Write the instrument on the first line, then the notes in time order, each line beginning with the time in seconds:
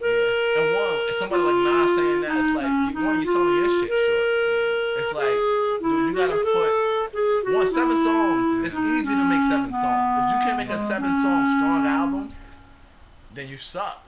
clarinet
0.00 A#4
1.30 F4
2.26 D#4
2.58 C#4
2.91 D#4
3.23 F4
3.87 A#4
5.17 G#4
5.80 E4
6.12 F#4
6.29 G#4
6.44 A4
7.13 G#4
7.43 F#4
7.71 E4
8.72 D#4
9.02 C#4
9.69 B3
10.64 G#3
10.97 C#4